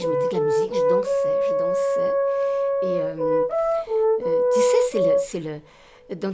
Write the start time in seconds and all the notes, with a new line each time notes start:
0.00 B4
0.33 A4
0.70 B4
1.04 C#5
3.17 B4
3.49 E5
3.87 A4
4.21 B4
4.92 C#5